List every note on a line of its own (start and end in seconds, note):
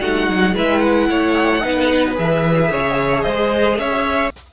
0.00 0.28 A3
0.00 0.55 D#4
0.00 0.54 F#4
0.00 0.54 F#5
0.28 0.55 F#3
0.54 1.09 G#3
0.54 1.62 E4
0.54 1.08 B4
0.54 0.79 E5
0.79 2.14 F#5
1.09 1.63 A3
1.09 1.63 C#5
1.62 2.17 B3
1.62 2.14 D#4
1.62 2.71 B4
2.14 2.70 E3
2.14 4.30 G#4
2.14 3.22 E5
2.70 3.24 C#3
2.70 3.24 C#5
3.22 3.78 G#3
3.22 3.78 C5
3.22 3.76 D#5
3.78 4.30 C#4
3.78 4.30 C#5
3.78 4.30 E5